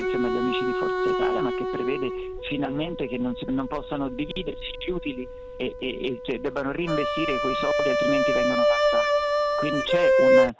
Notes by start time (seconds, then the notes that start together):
0.00 F#4
2.37 B4
6.87 D5
9.88 C5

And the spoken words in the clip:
insieme agli amici di Forza Italia, ma che prevede finalmente che non, si, non possano dividersi gli utili e, e, e debbano reinvestire quei soldi, altrimenti vengono tassati. Quindi c'è un,